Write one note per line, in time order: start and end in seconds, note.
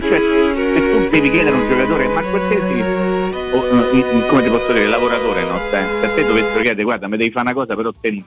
0.00 1.09 C#4
0.00 1.11 C#4
0.00 0.55 E4
0.00 0.56 G#4
0.55 1.10 F#4
0.55 1.09 A#4
1.09 2.21 G#3
1.09 2.22 D#4
1.09 1.68 G#4
1.09 2.20 B4
1.69 2.77 B4
2.21 3.32 F#3
2.21 5.56 F#4
2.21 3.32 C#5
2.77 3.32 A#4
3.32 4.44 B3
3.32 6.63 B4
3.32 5.53 D#5
4.45 5.54 A#3
5.53 6.63 G#3
5.53 6.63 G#4
5.53 6.63 F5